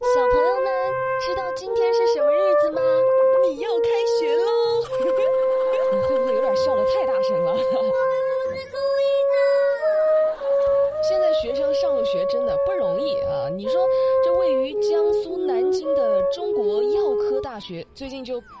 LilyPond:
\new Staff \with { instrumentName = "horn" } { \time 4/4 \tempo 4 = 110 b'4 c''2 ais'4 | d''4 c''4. ais'4.~ | ais'4 c''2.~ | c''1 |
cis''2 dis''4 cis''4 | dis''4 cis''2.~ | cis''4 c''2 gis'4 | fis'4 cis''4 gis'2 | }